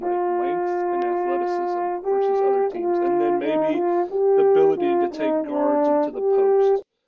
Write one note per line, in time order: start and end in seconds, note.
0.01 2.03 F4
2.03 2.71 G4
2.74 3.42 F4
3.42 3.73 D#4
3.73 4.07 F4
4.10 4.76 G4
4.76 5.10 F4
5.11 5.44 D#4
5.44 6.12 D4
6.13 6.81 G4